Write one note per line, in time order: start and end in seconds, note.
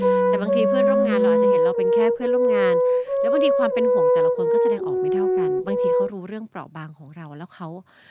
0.00 0.43 B4
0.45 1.09 C#5
1.09 1.74 B4
1.74 2.17 A#4
2.19 3.06 B4
3.06 3.70 C#5
3.70 4.35 B4
4.35 4.77 A#4
4.77 5.64 F#4
5.66 6.09 B4